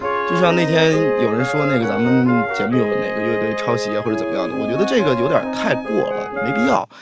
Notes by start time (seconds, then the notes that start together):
0.00 C#4 F4 G#4 C#5
0.43 C4 D#4 D#5
0.64 A#4
0.90 G#3 G#4 C5
1.34 C#4 C#5 F5
1.56 C5
1.78 A#3 C#4 A#4 F#5
2.04 C4 D#4
2.24 C#4 F4 G#4 F5
2.47 F#4 A#4
2.70 G#3 G#4 C5 D#5
4.04 E4 C#5 G#5
4.51 C4 D#5
4.74 F#4
4.96 C#4 F4 C#5
5.40 C4 D#4 D#5
5.83 G#3 G#4 C5
6.09 F#5
6.32 C#4 C#5 F5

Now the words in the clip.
就像那天有人说那个咱们节目有哪个乐队抄袭啊或者怎么样的，我觉得这个有点太过了，没必要。